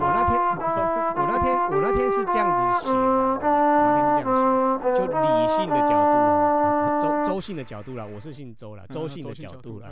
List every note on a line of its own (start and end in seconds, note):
0.00 0.57 F4
0.60 1.16 E4
1.16 1.71 F4
1.71 2.26 G4
2.26 2.83 F4
2.83 3.40 C4
3.40 4.23 D4
4.23 4.80 C4
4.82 5.10 B3
5.11 5.67 D#4
5.67 7.37 D4